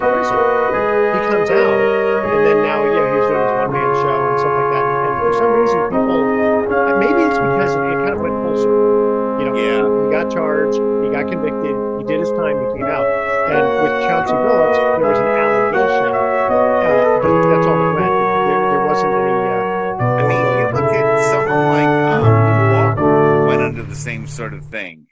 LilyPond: <<
  \new Staff \with { instrumentName = "trumpet" } { \time 4/4 \tempo 4 = 81 dis''1~ | dis''4 cis''2. | dis''4 f''2 dis''4~ | dis''1~ |
dis''4~ dis''16 e''4 fis''4 dis''8.~ | dis''16 e''4 fis''8 e''8 dis''4 cis''8.~ | cis''2. d''4 | e''4 fis''4 e''4 d''4 | }
  \new Staff \with { instrumentName = "horn" } { \time 4/4 b'2 cis''2 | c''4 gis'2 ais'4 | gis'1~ | gis'1~ |
gis'16 c''4 cis''2 b'8.~ | b'4~ b'16 cis''4. b'4~ b'16~ | b'16 ais'2~ ais'8. b'4 | a'2~ a'8 g'8 fis'4 | }
  \new Staff \with { instrumentName = "trombone" } { \time 4/4 fis'4 gis'4 ais'4 gis'4~ | gis'8 fis'8 f'2. | dis'4 cis'2 c'4~ | c'1~ |
c'16 gis'2 fis'4.~ fis'16~ | fis'16 gis'4 fis'4. gis'16 a'16 gis'8.~ | gis'16 fis'2.~ fis'8. | e'4 d'4 cis'4 a4 | }
  \new Staff \with { instrumentName = "tuba" } { \time 4/4 b8 ais8 gis4 g4 gis4~ | gis4 cis2 ais4 | c'4 cis'4 cis4 gis4~ | gis1~ |
gis4~ gis16 cis'4 ais4 b8 ais16~ | ais16 gis4 ais4 b4 e8.~ | e16 fis2~ fis8. b,4 | cis4 d4 a,4 d4 | }
>>